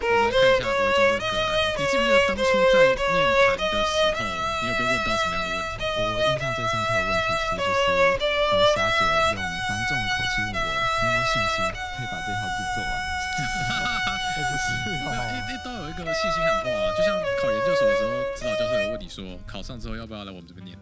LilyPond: \new Staff \with { instrumentName = "violin" } { \time 4/4 \tempo 4 = 101 ais'8 c''8 cis''4 dis''4 cis''4 | c''4 cis''4 dis''4 e''4~ | e''4.~ e''16 dis''4 e''4~ e''16~ | e''8. cis''4 d''4 e''4 fis''16~ |
fis''4.~ fis''16 e''2 fis''16~ | fis''1~ | fis''2. e''4 | dis''4 cis''2 dis''4 | }